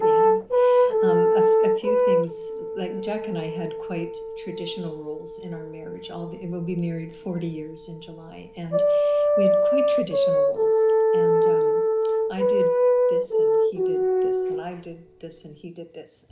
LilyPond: \new Staff \with { instrumentName = "horn" } { \time 4/4 \tempo 4 = 131 a'4 b'4 a'2 | b'4 a'2.~ | a'1~ | a'1~ |
a'2. d''4~ | d''2 cis''4 a'4~ | a'2. b'4~ | b'4 a'4 fis'2 | }